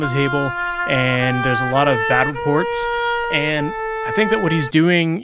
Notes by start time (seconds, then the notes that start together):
0.00 F4
1.18 G4
1.73 A4
2.34 A#4
3.55 A4